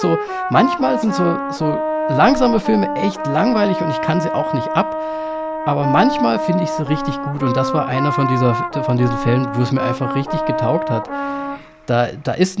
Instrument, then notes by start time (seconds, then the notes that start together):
trombone
0.00 G#4
0.27 F#4
0.53 F4
0.80 D#4
1.07 C#4
1.59 D#4
2.62 D4
3.15 D#4
5.81 D4
6.32 D#4
6.84 C#4
7.39 C4
7.93 F4
8.71 D#4
8.97 C#4
9.73 C4
9.98 C#4
10.27 D#4
11.07 C#4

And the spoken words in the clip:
so, manchmal sind so, so langsame Filme echt langweilig und ich kann sie auch nicht ab. Aber manchmal finde ich sie richtig gut und das war einer von, dieser, von diesen Fällen, wo es mir einfach richtig getaugt hat. Da, da ist